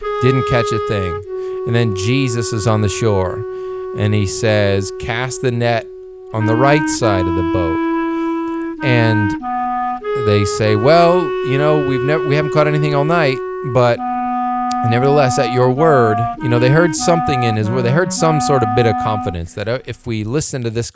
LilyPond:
\new Staff \with { instrumentName = "clarinet" } { \time 4/4 \tempo 4 = 99 gis'2 fis'2~ | fis'1~ | fis'2~ fis'8 dis'4 e'8~ | e'2~ e'8 dis'4 b8~ |
b8 gis'4 fis'2~ fis'8~ | fis'2. b4~ | b2 ais4 dis'4 | b4 fis4 b2 | }